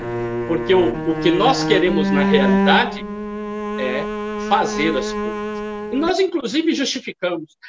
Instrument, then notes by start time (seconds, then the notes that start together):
cello
0.00 A#2
0.93 D#3
1.85 G3
2.79 G#3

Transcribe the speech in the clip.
Porque o, o que nós queremos na realidade é fazer as coisas. E nós, inclusive, justificamos.